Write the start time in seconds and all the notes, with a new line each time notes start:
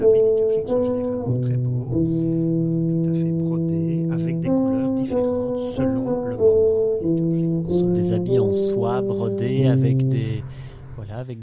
0.00 A3
0.68 B3
1.26 B2
1.91 E3
4.44 C4
5.10 B3
5.76 C4
6.05 B3
6.38 A3
7.01 E3
7.68 F3
8.27 G3
9.57 C3